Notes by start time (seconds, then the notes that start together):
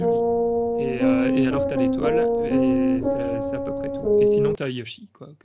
0.00 A#3
0.99 C4
1.50 C#4
1.74 C4
2.02 A#3
2.49 C4
3.03 C#4
4.03 G#3